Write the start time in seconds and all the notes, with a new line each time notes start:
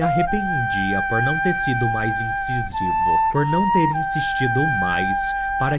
0.00 F5
0.26 G5
2.72 A5
3.34 A#5
3.93 G5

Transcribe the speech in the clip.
arrependia por não ter sido mais incisivo, por não ter insistido mais para